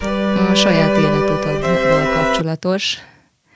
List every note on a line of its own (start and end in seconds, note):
0.00 1.62 G3
0.00 2.41 G4
0.00 1.59 B4
0.00 1.61 D5
1.61 2.41 C4
1.61 2.02 C5
1.61 2.41 E5
2.04 2.41 B4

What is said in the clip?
a saját életutaddal kapcsolatos.